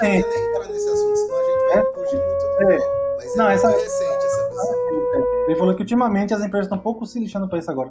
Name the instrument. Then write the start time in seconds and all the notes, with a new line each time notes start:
horn
0.00 A#4
0.65 G#4
1.28 C5
1.94 C#5
3.24 B4
3.86 C#5
4.50 B4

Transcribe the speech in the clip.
queria nem entrar nesse assunto, senão a gente vai É. fugir muito do É. Mas é Não, essa- recente essa visão. Ele falou que ultimamente as empresas estão pouco se lixando pra isso agora.